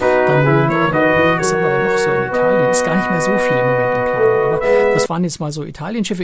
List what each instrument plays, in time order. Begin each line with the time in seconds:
0.00 tuba B3, trombone D#4, horn F#4, trumpet B4
0.42 tuba E3, trombone E4, horn G#4
0.68 horn A#4, trumpet C#5
0.90 tuba D#3, trombone F#4, horn B4, trumpet D#5
1.15 tuba E3
1.38 tuba F#3, horn A#4, trumpet C#5
2.29 tuba B3, horn B4, trumpet D#5
4.16 tuba A3
4.59 tuba G#3, trombone B3, trumpet E5